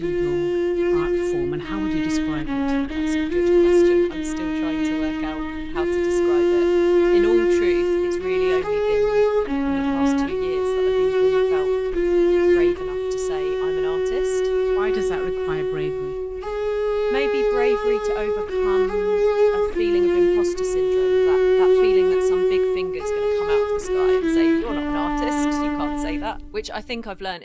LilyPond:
\new Staff \with { instrumentName = "viola" } { \time 4/4 \tempo 4 = 73 f'2 dis'4 cis'8 dis'8 | f'4 dis'2 f'4~ | f'2 fis'8 gis'4 cis'8~ | cis'8 fis'2 f'4 fis'8~ |
fis'1 | gis'2~ gis'8 fis'8 gis'4 | f'4 fis'2. | gis'4 fis'8 e'8 d'2 | }